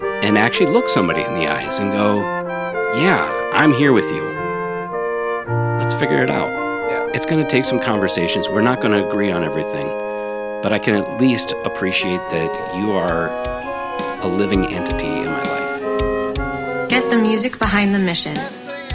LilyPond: <<
  \new Staff \with { instrumentName = "trumpet" } { \time 4/4 \tempo 4 = 110 d''4 f''4 g''2 | a''8 g''8 f''4 d''4 c''4~ | c''4 d''4 ais'4 f''4~ | f''4 g''4. gis''8 ais''4 |
gis''1~ | gis''2 ais''2 | gis''2 fis''4 gis''8 fis''8 | f''4 dis''4 f''4 cis''4 | }
  \new Staff \with { instrumentName = "horn" } { \time 4/4 ais'4 c''4 d''4 c''4~ | c''2~ c''8 ais'4. | a'4 ais'4 f'4 ais'4~ | ais'2 c''4 cis''4 |
c''1 | cis''2.~ cis''8 ais'8 | dis''4 cis''8 b'8 ais'4 gis'4~ | gis'2. fis'4 | }
  \new Staff \with { instrumentName = "trombone" } { \time 4/4 g'4 f'2 e'4 | f'8 e'8 f'2 g'4 | f'2 d'4. dis'8 | f'8 d'8 dis'2.~ |
dis'1 | f'2 fis'2~ | fis'4 f'4 fis'4 dis'4 | cis'4 c'4 cis'8 b8 ais4 | }
  \new Staff \with { instrumentName = "tuba" } { \time 4/4 g4 a4 ais4 c'4 | f4 a4 ais4 dis4 | f4 ais4 ais,4 ais8 c'8 | d'8 ais8 dis'8 d'8 c'8 ais8 gis8 g8 |
gis1 | cis'8 c'8 ais4 fis8 gis8 ais8 fis8 | b4 cis'4 dis'4 c'4 | cis'4 gis4 cis4 fis4 | }
>>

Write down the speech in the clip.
and actually look somebody in the eyes and go, yeah, I'm here with you. Let's figure it out. Yeah. It's going to take some conversations. We're not going to agree on everything, but I can at least appreciate that you are a living entity in my life. Get the music behind the mission.